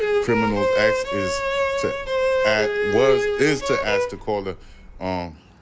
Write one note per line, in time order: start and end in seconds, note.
0.00 0.26 G#4
0.27 0.53 A#4
0.55 1.04 C5
1.04 2.06 C#5
2.06 2.57 C5
2.57 3.59 G#4
3.59 3.85 C#5
3.86 4.12 B4